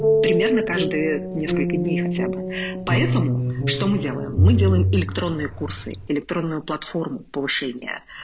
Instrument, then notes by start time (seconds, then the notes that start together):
tuba
0.00 A3
0.74 F#3
1.47 F3
2.16 F#3
2.88 B2
3.59 C#3
4.35 F#2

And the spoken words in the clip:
примерно каждые несколько дней хотя бы. Поэтому что мы делаем? Мы делаем электронные курсы, электронную платформу повышения